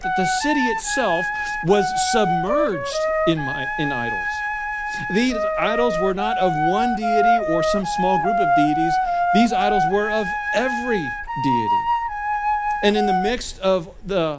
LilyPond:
\new Staff \with { instrumentName = "flute" } { \time 4/4 \tempo 4 = 144 fis''4 a''4 gis''2 | fis''2 d''8 cis''8 dis''4 | gis''1~ | gis''8. dis''2 fis''4~ fis''16~ |
fis''8. f''4 dis''4 gis''4 f''16~ | f''8. fis''4 f''4 fis''4 gis''16~ | gis''2. ais''4~ | ais''4 gis''2 fis''4 | }